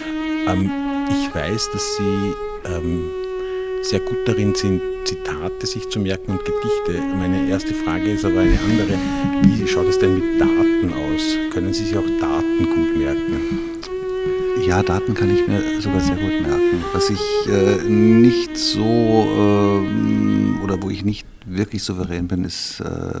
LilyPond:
\new Staff \with { instrumentName = "viola" } { \time 4/4 \tempo 4 = 91 dis'4 cis'4 gis'2 | fis'1~ | fis'4. gis'4 cis'4 dis'8~ | dis'8 e'8 dis'8 cis'4 fis'4 e'8~ |
e'8 dis'4 e'2~ e'8~ | e'4 fis'2 f'8 dis'8 | cis'8 dis'8 f'8 g'8 gis'8 fis'8 f'4 | dis'1 | }